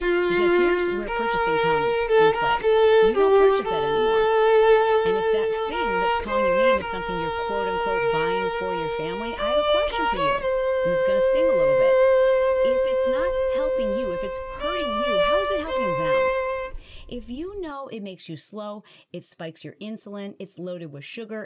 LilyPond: \new Staff \with { instrumentName = "violin" } { \time 4/4 \tempo 4 = 115 f'2 ais'2 | a'8 ais'8 a'4 g'4 a'4~ | a'2. ais'4 | c''4 ais'2.~ |
ais'2 d''4 ais'8 cis''8 | c''1~ | c''1 | d''2 c''2 | }